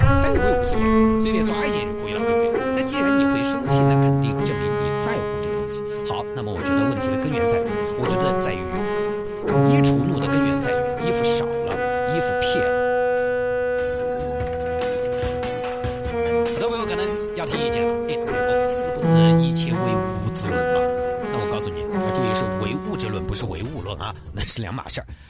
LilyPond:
\new Staff \with { instrumentName = "double bass" } { \time 4/4 \tempo 4 = 82 cis'8 b8 a4 gis4 ais8 c'8 | cis'4 cis4 gis2~ | gis4 cis'8 c'8 ais8 gis8 fis4 | gis4 cis4 cis'8 b8 ais4 |
b1~ | b2 ais4 gis4 | ais4 b4 e4 fis4 | b4 gis4 fis2 | }